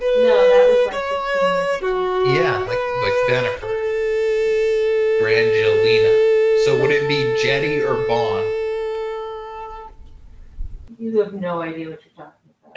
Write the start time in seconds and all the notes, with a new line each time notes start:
0.00 B4
0.92 C#5
1.81 F#4
2.67 B4
3.61 A4